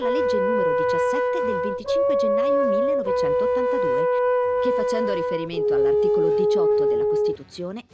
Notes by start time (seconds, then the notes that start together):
0.00 B4
1.84 C#5
3.05 B4
5.52 G#4